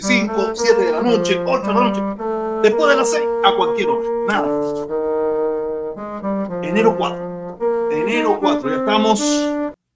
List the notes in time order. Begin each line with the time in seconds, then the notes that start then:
0.02 G3
0.27 A3
0.57 A#3
1.05 F3
1.61 G3
2.17 A3
2.70 A#3
4.32 D3
4.87 D#3
5.95 G#3
6.21 G3
6.47 F3
7.59 A#3
8.11 D#4
8.40 D4
8.61 C4
9.17 D4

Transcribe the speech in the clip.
y cinco, siete de la noche, ocho de la noche. Después de las seis, a cualquier hora. Nada. Enero 4. Enero 4. Ya estamos